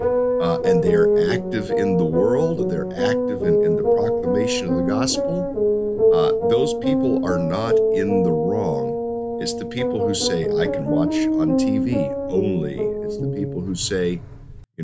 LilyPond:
\new Staff \with { instrumentName = "tuba" } { \time 4/4 \tempo 4 = 141 b4. ais8 gis4 fis4 | ais4 b4 fis4 b4 | gis4 ais4 b4 c'4 | cis'4 gis4 a4 ais4 |
c'4 cis'4 a4 ais4~ | ais2. b8 ais8 | b8 gis8 cis'8 d'8 dis'4 c'4 | cis'4 fis4 gis4 cis4 | }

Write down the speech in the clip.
Uh, and they are active in the world, they're active in, in the proclamation of the gospel. Uh, those people are not in the wrong. It's the people who say, I can watch on TV only. It's the people who say, you